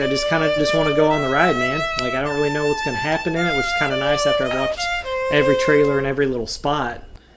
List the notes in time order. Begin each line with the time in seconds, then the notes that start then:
0.00 D5
1.10 E5
2.25 A5
3.35 F5
3.90 D5
4.45 D#5
4.77 F5
5.04 C5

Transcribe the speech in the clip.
I just kind of just want to go on the ride, man. Like I don't really know what's going to happen in it, which is kind of nice after I've watched every trailer and every little spot.